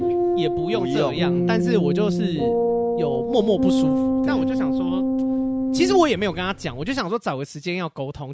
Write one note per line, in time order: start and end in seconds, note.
0.00 1.15 F4
1.15 2.35 F3
2.38 3.56 A#3
3.56 5.96 C4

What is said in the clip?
也不用这样，嗯、但是我就是有默默不舒服。但我就想说，其实我也没有跟他讲，我就想说找个时间要沟通。